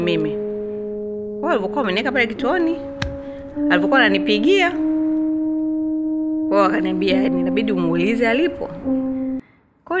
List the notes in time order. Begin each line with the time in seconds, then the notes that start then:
0.00 G#3
2.39 C#4
3.52 D4
4.70 D#4
7.09 C4
8.24 C#4
8.83 C4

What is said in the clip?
mimi. Kwao alivyokuwa ameniweka pale kituoni alivyokuwa ananipigia kwao akaniambia inabidi umuulize alipo. Kwao